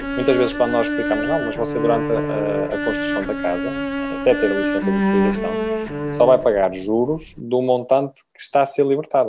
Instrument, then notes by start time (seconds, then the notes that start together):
cello
0.00 C#4
0.51 D4
1.56 D3
2.71 D4
3.24 C#4
4.29 D4
4.82 G3
5.34 A3
5.88 D3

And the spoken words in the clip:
muitas vezes, quando nós explicamos, não, mas você durante a, a, construção da casa, até ter a licença de utilização, só vai pagar juros do montante que está a ser libertado.